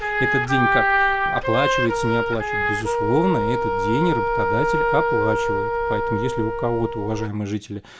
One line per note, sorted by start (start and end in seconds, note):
0.00 0.47 G#4
0.48 1.41 G4
1.43 1.88 C5
1.88 2.35 A#4
2.39 2.84 G#4
2.84 7.28 A#4